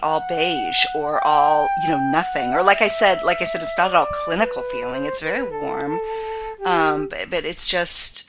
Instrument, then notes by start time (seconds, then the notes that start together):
flute
0.00 F#5
1.10 G5
2.19 F#5
2.71 E5
3.81 D5
4.38 B4
4.92 C5
5.23 B4
5.50 A4
6.58 G4